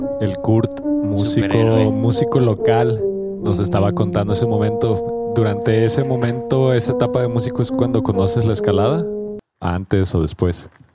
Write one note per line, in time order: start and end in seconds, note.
0.00 0.82 C#4
0.82 1.68 D4
1.71 2.13 C4
2.13 2.56 A#3
2.59 2.98 A3
2.98 3.41 G3
3.41 4.27 F3
4.27 6.84 A#3
6.84 7.68 B3
7.68 8.11 C4
8.13 8.54 A#3
8.54 9.39 G#3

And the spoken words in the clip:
El Kurt, músico, músico local, nos estaba contando ese momento. Durante ese momento, esa etapa de músico es cuando conoces la escalada, antes o después.